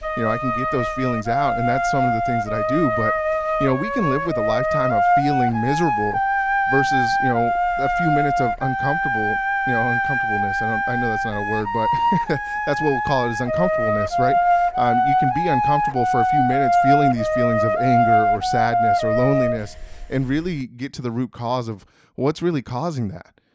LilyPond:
\new Staff \with { instrumentName = "flute" } { \time 4/4 \tempo 4 = 98 dis''2 f''2 | dis''2 cis''4 dis''4 | f''8 fis''8 gis''4 g''2 | f''2 g''2~ |
g''2~ g''8 gis''8 ais''4 | gis''2 dis''4 f''4 | fis''4 gis''4 fis''4 f''4 | dis''4 f''4 fis''8 f''8 dis''4 | }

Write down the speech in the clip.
you know I can get those feelings out. And that's some of the things that I do. But you know, we can live with a lifetime of feeling miserable versus you know a few minutes of uncomfortable you know uncomfortableness. I don't i know that's not a word but that's what we'll call it is uncomfortableness right? Um, you can be uncomfortable for a few minutes feeling these feelings of anger or sadness or loneliness and really get to the root cause of what's really causing that.